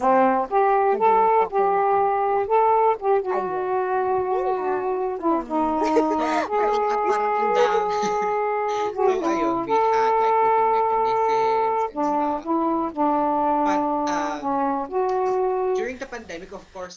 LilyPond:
\new Staff \with { instrumentName = "saxophone" } { \time 4/4 \tempo 4 = 121 c'4 g'4 a'4 g'4~ | g'4 a'4 g'8 fis'4.~ | fis'2~ fis'8 e'8 dis'4~ | dis'4 gis'2.~ |
gis'2 fis'8 e'4 a'8~ | a'1 | d'4 e'4 d'2~ | d'4 cis'4 fis'2 | }